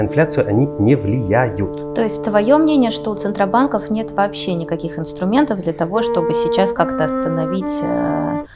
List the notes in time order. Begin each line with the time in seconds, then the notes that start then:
0.00 D3
5.92 A#3
6.75 C4
7.59 D4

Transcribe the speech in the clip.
инфляцию они не влияют. То есть твое мнение, что у центробанков нет вообще никаких инструментов для того, чтобы сейчас как-то остановить э,